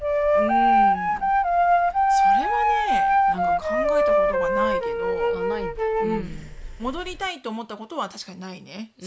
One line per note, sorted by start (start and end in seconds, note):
0.00 0.48 D5
0.48 0.94 G5
0.94 1.18 G#5
1.20 1.43 G5
1.43 1.91 F5
1.93 2.40 G5
2.40 2.87 G#5
2.87 3.35 G5
3.36 3.60 F5
3.61 3.84 D#5
3.84 4.32 D5
4.32 4.80 C5
4.80 5.76 A#4
5.76 6.24 A4